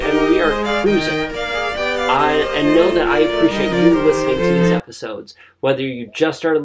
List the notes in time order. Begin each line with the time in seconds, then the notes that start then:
0.00 D#4 G4 A#4 D#5
0.42 G#3 G#4 C5
0.64 D5 F5
0.86 D#3 A#4 D#5 G5
1.30 A#3 D5 F5
1.53 G#4
1.76 B3 G4 G5
1.97 F5
2.17 C4 C5 D#5
2.43 A#3
2.60 A3 F4
3.07 A#3 A#4 D5
3.31 A3
3.50 G3 D#4 D#5
3.69 F3 F4 D5
3.90 D#3 G4 C5
4.37 F3 F4 A4
4.58 D#4